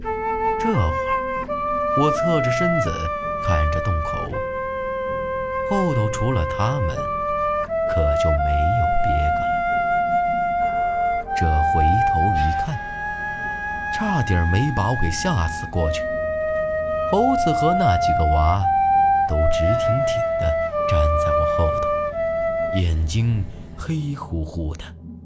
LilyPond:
\new Staff \with { instrumentName = "flute" } { \time 4/4 \tempo 4 = 84 a'4 c''4 d''4 e''4 | d''2 c''2~ | c''4.~ c''16 d''4 e''4 f''16~ | f''2.~ f''8. g''16~ |
g''4.~ g''16 gis''2~ gis''16~ | gis''2 dis''2 | f''2 g''4 e''4~ | e''4 d''2 e''4 | }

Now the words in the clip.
这会儿，我侧着身子看着洞口，后头除了他们，可就没有别个了。这回头一看，差点没把我给吓死过去。猴子和那几个娃，都直挺挺的站在我后头，眼睛。黑乎乎的，